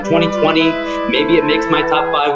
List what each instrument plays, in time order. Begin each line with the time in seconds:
0.00 bassoon G3, clarinet G4, oboe B4, flute D5
0.31 clarinet F4
0.56 bassoon G#3, clarinet E4, flute E5
0.85 flute D5
1.12 bassoon A3, flute C5
1.40 oboe A4
1.64 bassoon E3, flute B4
1.94 oboe G#4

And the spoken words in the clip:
2020. Maybe it makes my top five.